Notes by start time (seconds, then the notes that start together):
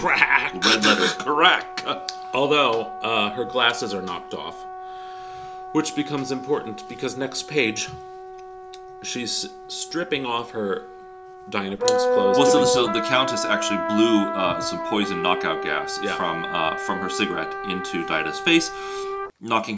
0.00 F#4
11.80 B3
12.84 E4
15.01 G4